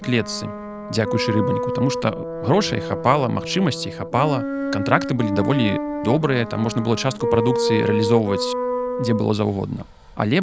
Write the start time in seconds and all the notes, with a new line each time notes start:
0.00 G#3
1.01 B3
2.03 E3
4.10 C#4
5.17 D4
6.19 G#3
7.18 A#3
8.23 B3